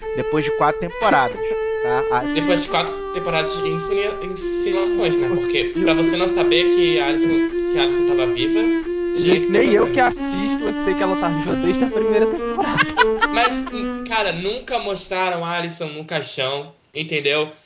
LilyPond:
\new Staff \with { instrumentName = "viola" } { \time 4/4 \tempo 4 = 136 a'2 b'4 a'4~ | a'4 d'4 g'2~ | g'2 f'2~ | f'4 e'4 f'2 |
e'4 f'2 e'4 | f'2. cis'4 | d'2 c'4 a4 | ais8 d'8 dis'8 a8 d'8 c'8 b4 | }